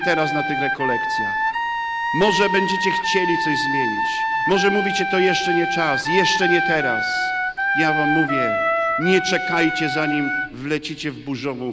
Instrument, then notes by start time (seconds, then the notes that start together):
trumpet
0.00 G5
0.78 A5
1.52 A#5
3.02 A5
4.54 G5
6.04 A5
6.40 G5
6.78 F#5
7.56 G5
8.27 E5
9.01 F#5